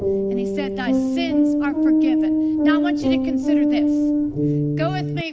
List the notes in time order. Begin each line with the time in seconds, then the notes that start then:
0.00 G3
0.85 C4
1.28 D4
1.71 D#4
2.57 D4
3.02 C4
3.42 D4
4.34 D3